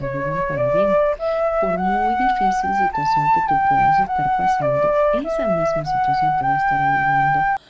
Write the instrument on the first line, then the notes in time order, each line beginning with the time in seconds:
flute
0.00 C#5
0.56 D5
1.18 E5
1.76 F#5
2.61 G5
2.92 A5
3.47 G5
4.06 F#5
4.61 D5
5.24 E5
5.83 F#5
6.42 G5